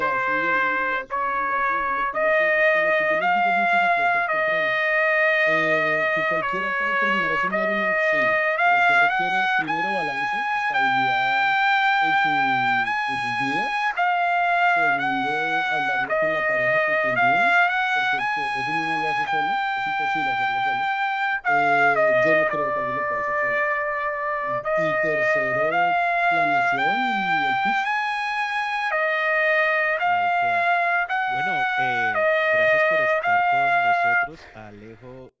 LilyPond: \new Staff \with { instrumentName = "trumpet" } { \time 4/4 \tempo 4 = 56 c''4 cis''4 dis''4 f''4 | dis''2 cis''4 dis''4 | f''8 fis''8 gis''4 g''2 | gis''4 f''4 fis''4 dis''4 |
f''8 fis''8 gis''4 g''2 | f''8 dis''8 d''2 dis''4 | f''4 g''4 gis''4 dis''4 | f''4 fis''4 dis''4 f''4 | }